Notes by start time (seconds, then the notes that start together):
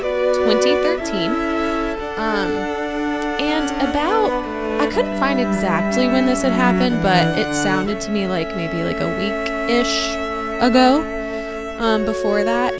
0.00 B3 F#4 B4 D5
0.97 C#4 E4 A4 E5
1.99 D4 F#5
3.46 C#4
3.94 B3 B4
4.44 A3
4.91 G3 E5
5.89 C#4 A4
6.42 F#3
6.88 E3 D4 F#5
7.36 D3
7.86 A3 C#4 E5
11.83 F#4 C#5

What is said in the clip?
2013. Um, and about I couldn't find exactly when this had happened, but it sounded to me like maybe like a week ish ago. Um, before that,